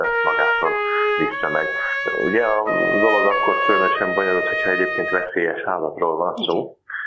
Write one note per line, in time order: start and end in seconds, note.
0.03 0.64 A#4
0.64 1.30 G#4
1.30 2.62 C#5
2.66 3.31 D#5
3.31 3.94 C#5
3.94 5.26 D#5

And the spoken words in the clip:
magától visszamegy. Ugye a dolog akkor különösen bonyolult, hogyha egyébként veszélyes állatról van szó,